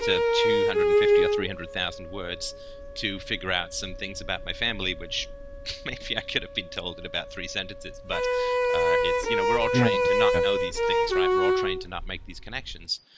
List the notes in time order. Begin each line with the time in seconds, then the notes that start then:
0.00 A#4
0.73 G#4
1.45 C#5
8.12 B4
9.24 A#4
9.59 B4
10.75 A#4
11.10 F#4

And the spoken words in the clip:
to 250 or 300,000 words to figure out some things about my family, which maybe I could have been told in about three sentences. But uh, it's you know we're all Yeah, trained to not yeah. know these things, right? We're all trained to not make these connections,